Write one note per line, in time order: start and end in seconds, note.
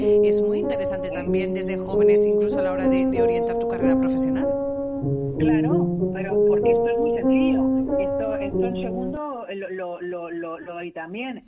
0.00 0.62 G#3
0.62 1.25 C#4
1.26 1.89 F#3
1.92 2.50 G#3
2.50 2.82 C#4
2.82 3.14 C4
3.16 3.79 A#3
3.81 4.39 C4
4.39 5.02 C#4
5.02 5.33 C#3
5.37 5.68 D#3
5.68 5.99 F3
5.99 6.29 F#3
6.29 6.61 G#3
6.62 7.22 A#3
7.22 7.85 C4
7.88 8.51 C#4
8.52 9.15 F#3